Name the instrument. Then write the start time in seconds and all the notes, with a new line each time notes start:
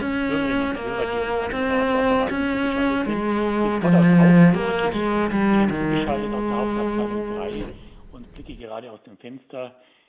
cello
0.00 C#4
0.75 A#3
1.51 C4
2.30 C#4
3.05 G#3
3.82 F3
4.54 A#3
4.92 G#3
5.31 G3
5.70 D#3
6.08 G#3